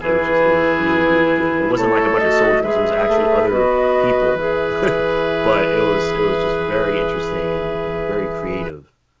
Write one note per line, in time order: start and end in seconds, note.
0.00 1.75 E3
0.00 2.20 E4
0.00 1.74 G#4
0.00 1.77 B4
1.75 2.63 A3
1.75 2.62 A4
1.75 2.18 C#5
2.18 2.63 F#4
2.18 2.61 D#5
2.61 3.06 G#3
2.61 3.50 G#4
2.61 8.70 B4
2.61 3.48 E5
3.07 3.49 A3
3.49 4.34 B3
3.49 4.37 F#4
3.49 4.36 D#5
4.34 8.69 E3
4.34 8.70 G#4
4.34 8.70 E5